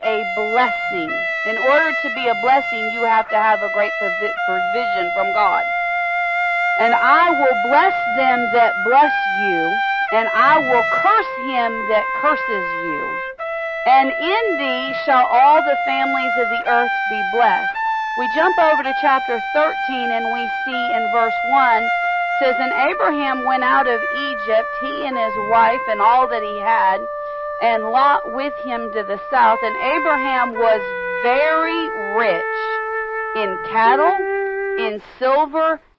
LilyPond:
\new Staff \with { instrumentName = "trumpet" } { \time 4/4 \tempo 4 = 55 f''4 e''4 f''4 e''4 | f''1~ | f''16 g''4 e''4 c''4.~ c''16~ | c''16 e''2 f''4 g''8.~ |
g''16 a''4 g''4.~ g''16 f''4~ | f''4 d''2 c''4 | d''2. c''4 | b'4 a'2 g'4 | }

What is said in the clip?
a blessing. In order to be a blessing, you have to have a great provision from God. And I will bless them that bless you, and I will curse him that curses you. And in thee shall all the families of the earth be blessed. We jump over to chapter 13 and we see in verse 1 says, And Abraham went out of Egypt, he and his wife and all that he had, and Lot with him to the south. And Abraham was very rich in cattle, in silver,